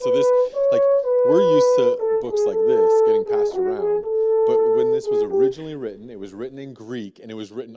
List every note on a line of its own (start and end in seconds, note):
0.00 0.50 B4
0.52 1.03 C#5
1.03 1.99 B4
1.99 2.24 A4
2.29 2.51 G#4
2.51 3.26 A4
3.26 3.51 G#4
3.53 3.77 F#4
3.77 4.02 G#4
4.02 5.03 A4
5.03 5.28 G#4
5.29 5.54 G4